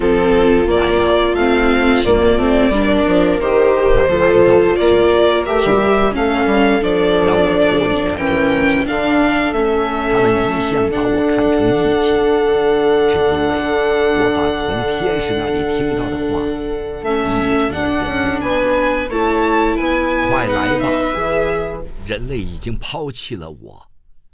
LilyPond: <<
  \new Staff \with { instrumentName = "violin" } { \time 4/4 \tempo 4 = 88 a'4 d''4 f''4 d''4~ | d''4 c''2 d''4 | e''4 f''4 d''2 | g''4 f''4 e''2 |
fis''1~ | fis''1~ | fis''4 e''4 fis''4 gis''4 | a''4 gis''4 fis''8 e''4. | }
  \new Staff \with { instrumentName = "viola" } { \time 4/4 f'1 | ais'2 a'4 ais'4~ | ais'4 a'2. | ais'4 a'2.~ |
a'1~ | a'1~ | a'2. b'4 | cis''4 b'2. | }
  \new Staff \with { instrumentName = "viola" } { \time 4/4 c'4 ais4 c'4 ais8 c'8 | d'4 g'4 f'2 | g'4 cis'4 d'2 | cis'4 d'4 cis'2 |
d'1~ | d'1~ | d'4 cis'4 d'2 | e'2 dis'4 gis'4 | }
  \new Staff \with { instrumentName = "bassoon" } { \time 4/4 f4 ais4 a4 ais8 a8 | g8 f8 dis4 f4 ais4 | a16 g8. a8 g8 f2 | e4 d4 a2 |
d'2~ d'16 d4.~ d16~ | d1~ | d4 a4 d'8 cis'8 b4 | a4 b2 e4 | }
>>